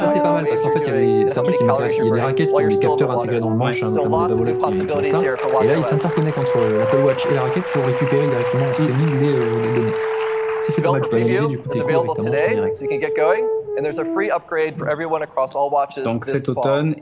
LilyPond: \new Staff \with { instrumentName = "horn" } { \time 4/4 \tempo 4 = 134 d'4 a'4 g'4 b'4 | a'4 g'2 fis'8 e'8 | fis'2. g'4 | a'4 g'8 a'8 b'4 c''4 |
b'8 a'8 b'2. | a'1~ | a'2 b'4 a'4~ | a'8 gis'8 a'4. gis'8 e'4 | }